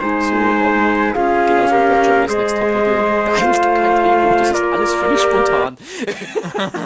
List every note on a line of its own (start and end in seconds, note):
0.00 1.15 G#3
0.00 1.13 D#4
0.00 1.13 C5
0.00 1.13 G#5
1.13 2.27 C#4
1.13 1.69 F4
1.13 1.71 G#4
1.13 2.27 F5
1.69 2.25 G4
1.69 2.27 A#4
2.25 3.40 G#3
2.25 3.39 G#4
2.25 4.53 C5
2.25 3.39 D#5
3.39 4.54 A3
3.39 5.11 F4
3.39 4.52 F5
4.52 5.67 A#3
4.52 5.66 A#4
4.52 5.65 D5
5.11 5.67 G4